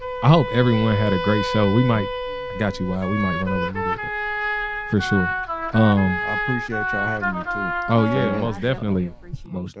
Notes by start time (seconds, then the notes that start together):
0.00 B4
3.01 C#5
3.45 B4
3.74 A4
3.96 G#4
4.97 F#4
5.47 E4
5.73 F#4
5.95 G#4
6.70 F#4
7.20 F4
7.31 D#4
7.44 F4
7.94 C#4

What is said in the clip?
I hope everyone had a great show. We might, I got you, Wild. We might run over a little bit, but for sure. Um, I appreciate y'all having me too. oh Say yeah, most I definitely. appreciate Most it.